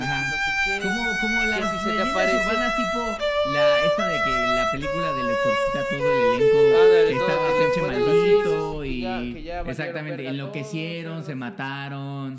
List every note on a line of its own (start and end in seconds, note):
0.00 0.79 G5
0.80 1.59 F#5
1.61 3.19 E5
3.19 3.98 D5
3.98 4.77 E5
4.81 5.99 C#5
5.99 6.38 B4
6.38 7.12 A4
7.12 7.91 B4
7.93 8.72 G#4